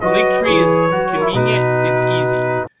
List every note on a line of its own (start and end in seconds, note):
0.00 0.46 F#3
0.00 0.44 F#4
0.00 1.13 B4
0.00 0.45 D#5
0.44 0.90 E3
0.44 0.88 G#4
0.44 1.34 C#5
0.90 1.33 F#3
0.90 1.21 F#4
1.14 1.34 A#4
1.21 1.32 E4
1.33 2.67 B2
1.33 2.67 D#4
1.33 2.67 F#4
1.33 2.67 B4